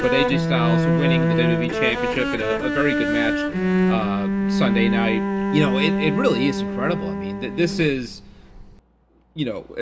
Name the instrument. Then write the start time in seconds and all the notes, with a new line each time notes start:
cello
0.00 B3
0.31 E3
1.72 A3
1.93 B3
2.16 C#4
2.40 A3
2.60 D4
3.53 F#3
4.00 G3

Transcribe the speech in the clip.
but AJ Styles winning the WWE Championship in a, a very good match uh, Sunday night. You know, it, it really is incredible. I mean, th- this is, you know,